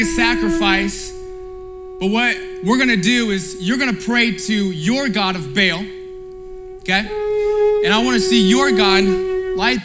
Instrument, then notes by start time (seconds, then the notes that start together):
viola
0.00 E4
0.89 F#4
7.05 G#4
7.96 F#4